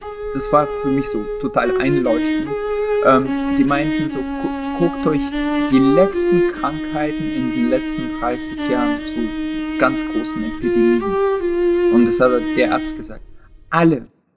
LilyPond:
\new Staff \with { instrumentName = "viola" } { \time 4/4 \tempo 4 = 147 gis'1 | fis'8 f'8 dis'4 gis'2 | cis'4 dis'4 cis'2~ | cis'4 d'4 g'4 f'4 |
dis'1~ | dis'4 d'4 dis'2~ | dis'2 f'4 g'4 | f'2 dis'2 | }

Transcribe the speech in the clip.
das war für mich so total einleuchtend. Ähm, die meinten so, gu guckt euch die letzten Krankheiten in den letzten 30 Jahren, so ganz großen Epidemien. Und das hat der Arzt gesagt. Alle,